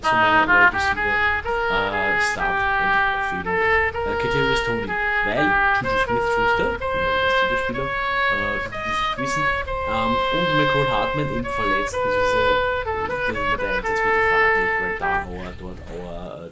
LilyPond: \new Staff \with { instrumentName = "oboe" } { \time 4/4 \tempo 4 = 126 dis'4 f'8 g'8 gis'4 ais'4 | gis'4 g'2~ g'16 a'8.~ | a'16 ais'2 gis'4 g'8.~ | g'16 c''8 ais'4. c''4.~ c''16~ |
c''16 cis''2 dis''4 cis''8.~ | cis''16 c''2.~ c''8. | cis''4 b'2 a'8 b'8 | cis''8 b'8 a'2~ a'8 g'8 | }